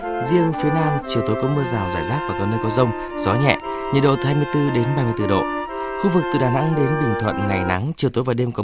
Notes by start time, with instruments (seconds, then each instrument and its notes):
0.00 bassoon A3, clarinet F4, oboe C5, flute F5
0.25 clarinet E4, flute A5
0.51 bassoon B3, clarinet D4, oboe D5, flute G5
1.00 bassoon C4, clarinet G4, oboe C5, flute E5
1.52 bassoon F3, clarinet F4, flute A5
2.09 bassoon F4
2.59 bassoon D#4
3.08 bassoon D4, oboe D5, flute A#5
3.60 bassoon E4, clarinet G4, oboe C5
4.11 bassoon F4, clarinet F4, flute A5
4.64 bassoon D#4
5.18 bassoon D4, oboe D5, flute A#5
5.66 bassoon E4, clarinet G4, oboe C5
6.19 bassoon F4, clarinet F4, flute A5
6.71 bassoon A#3, oboe D5, flute G5
7.23 bassoon C4, clarinet E4, oboe C5
7.49 oboe A#4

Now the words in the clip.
Riêng phía Nam chiều tối có mưa rào rải rác và có nơi có rông, gió nhẹ, nhiệt độ từ 24 đến 34 độ. Khu vực từ Đà Nẵng đến Bình Thuận ngày nắng, chiều tối và đêm có